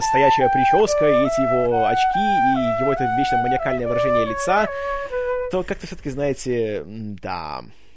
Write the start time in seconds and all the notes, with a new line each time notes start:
0.00 A5
0.39 G5
0.86 D5
1.24 E5
1.70 F#5
2.12 G5
2.55 E5
2.96 F#5
3.58 E5
3.84 D5
4.25 C#5
4.46 D5
4.56 E5
4.66 C#5
5.10 B4